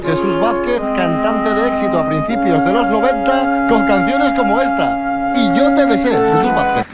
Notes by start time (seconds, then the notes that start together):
0.00 C#3 F4 G#4 C#5
0.76 G#3 C4 D#5
2.26 C#3 C#4 F5
5.30 C#4
6.09 A3 A4 F#5
6.44 G#3 B4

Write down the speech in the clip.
Jesús Vázquez, cantante de éxito a principios de los 90, con canciones como esta. Y yo te besé, Jesús Vázquez.